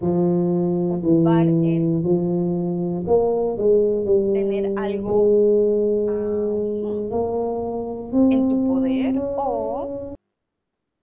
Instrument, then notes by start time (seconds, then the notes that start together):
tuba
0.01 F3
1.02 E3
2.03 F3
3.06 A#3
3.57 G#3
4.05 G3
5.08 G#3
7.10 A#3
8.12 C4
9.13 C#4